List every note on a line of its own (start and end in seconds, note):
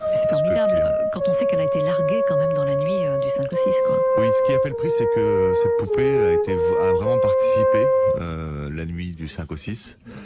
0.00 1.18 D#5
1.18 3.52 C#5
3.52 4.70 C5
4.70 5.87 A#4
5.87 6.45 G#4
6.47 7.02 A#4
7.02 8.20 C5